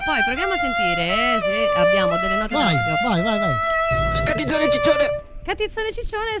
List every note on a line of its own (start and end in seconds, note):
0.00 0.35 G5
0.35 1.05 F5
1.08 1.41 E5
1.41 2.10 D5
2.10 2.45 E5
2.50 3.16 F5
3.16 4.52 E5
4.52 5.22 D5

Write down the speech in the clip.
poi proviamo a sentire eh, se abbiamo delle note Vai, radio. vai, vai, vai. Catizzone ciccione! Catizzone Ciccione